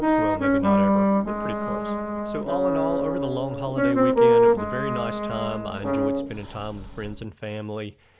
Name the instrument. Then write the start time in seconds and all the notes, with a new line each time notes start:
bassoon
0.00 D#4
0.39 C#4
0.62 G3
1.24 G#3
2.45 C#3
3.76 C#4
3.94 C4
4.14 A#3
4.55 G#3
5.83 C#3